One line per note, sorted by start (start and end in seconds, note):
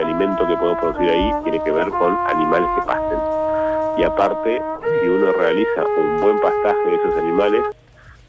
0.00 0.95 E4
0.95 1.41 D4
1.41 1.90 D#4
1.92 2.86 F4
2.86 4.79 D#4
4.82 5.78 A#4
5.78 7.72 G#4